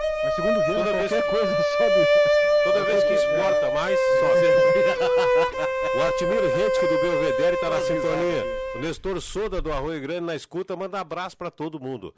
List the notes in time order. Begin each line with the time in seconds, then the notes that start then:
0.00 D#5
1.10 D5
3.86 C5
4.96 B4
5.53 C5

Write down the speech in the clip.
Mas segundo Viana, Toda vez qualquer que- coisa sobe. Toda vez que exporta mais, sobe. O Artimiro Rentke do Belvedere está na sintonia. O Nestor Soda do Arroio Grande na escuta, manda abraço para todo mundo.